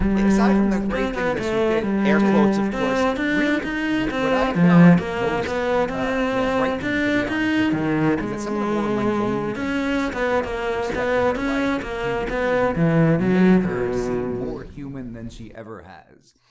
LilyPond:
\new Staff \with { instrumentName = "cello" } { \time 4/4 \tempo 4 = 132 g2 c'8 b8 a4 | g2 c'4 d'4 | dis'4 c'4 f4 ais4 | b4 c'2 d'4 |
dis'4 dis4 gis2~ | gis4 cis'4~ cis'16 b8. ais4 | b4 cis'4 ais4 b4 | e4 fis4 b,2 | }